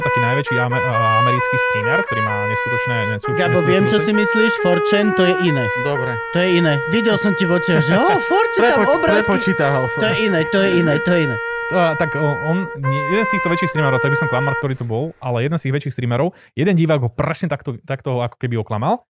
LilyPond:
\new Staff \with { instrumentName = "trumpet" } { \time 4/4 \tempo 4 = 131 b'4 ais'8 b'8 cis''4 b'4 | ais'8 cis''8 b'2 gis'4~ | gis'4 ais'4 gis'4 fis'4 | b'4 ais'2.~ |
ais'1~ | ais'1~ | ais'1 | c''2 ais'2 | }